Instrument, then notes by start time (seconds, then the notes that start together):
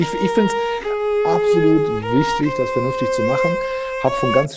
violin
0.00 A#4
0.83 G#4
2.02 A#4
2.44 C5
4.06 C#5